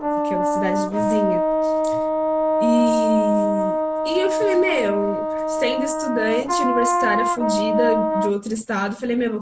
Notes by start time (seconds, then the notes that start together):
0.00 D4
0.91 D#4
6.48 F4
7.38 D#4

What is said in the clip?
que é uma cidade vizinha. E, e eu falei, meu, sendo estudante universitária fodida de outro estado, falei, meu, vou